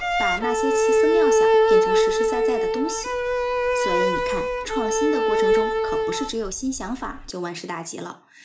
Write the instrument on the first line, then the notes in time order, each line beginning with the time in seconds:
violin
0.00 F5
0.40 A4
3.03 B4
4.68 A4